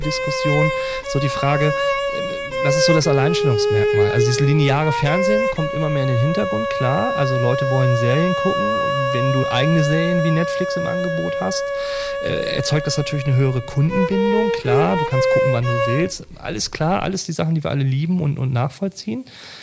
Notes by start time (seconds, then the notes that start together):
0.02 C5
1.03 C#5
2.51 C5
3.02 G#4
4.80 A#4
5.04 C5
5.56 C#5
13.89 B4
14.10 A#4
14.64 G#4
14.88 A#4
15.10 C5
15.62 C#5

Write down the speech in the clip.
Diskussion, so die Frage, äh, was ist so das Alleinstellungsmerkmal? Also dieses lineare Fernsehen kommt immer mehr in den Hintergrund, klar. Also Leute wollen Serien gucken. Wenn du eigene Serien wie Netflix im Angebot hast, äh, erzeugt das natürlich eine höhere Kundenbindung, klar. Du kannst gucken, wann du willst. Alles klar, alles die Sachen, die wir alle lieben und, und nachvollziehen.